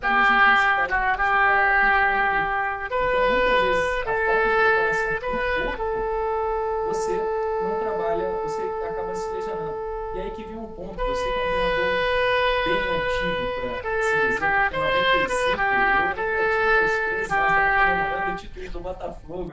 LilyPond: \new Staff \with { instrumentName = "oboe" } { \time 4/4 \tempo 4 = 104 g'4. fis'8 g'2~ | g'4 b'2 a'4~ | a'4 b'4 a'2~ | a'1~ |
a'2. b'4~ | b'1 | a'4 g'8 c''4 b'8 g'4 | a'2 g'2 | }